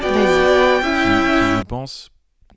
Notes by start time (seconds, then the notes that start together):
0.00 B3 F#4 D5 G5
0.82 C#4 E4 E5